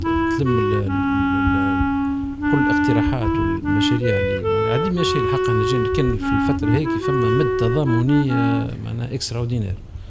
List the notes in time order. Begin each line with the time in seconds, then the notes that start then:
0.00 E4
0.41 F#4
0.84 C#4
2.38 D4
3.18 E4
3.60 D4
4.00 B4
4.41 A4
4.94 F#4
6.17 C#4
6.58 D4
6.81 E4
6.99 F#4
7.82 E4
8.04 D4
8.24 C#4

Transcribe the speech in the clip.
تلم كل الاقتراحات والمشاريع اللي معناها عديد من المشاريع الحق إحنا جينا كان في الفترة هيك فما مد تضامني آه، معناها extraordinaire